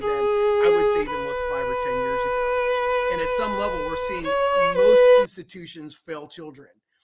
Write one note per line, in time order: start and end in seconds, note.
0.00 1.05 G#4
1.06 4.22 B4
4.23 4.75 C#5
4.75 5.25 B4